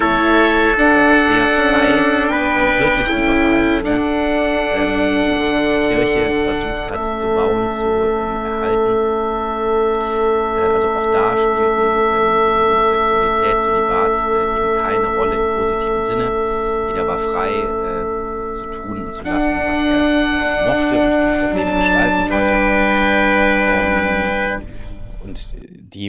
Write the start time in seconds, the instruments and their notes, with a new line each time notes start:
0.00 bassoon A3, viola E4, trumpet A4, oboe C#5
0.76 bassoon D4, viola D4, oboe F#5
1.55 bassoon C#4
2.28 bassoon B3, trumpet B4, oboe G5
3.07 bassoon C#4, viola E4, trumpet A4
3.83 bassoon D4, viola D4, oboe F#5
5.37 bassoon D3
6.92 bassoon A3, viola C#4, oboe E5
19.24 viola D4, bassoon D4, oboe F#5
21.51 bassoon F#3, oboe A5
22.29 bassoon G3, trumpet B4, oboe G5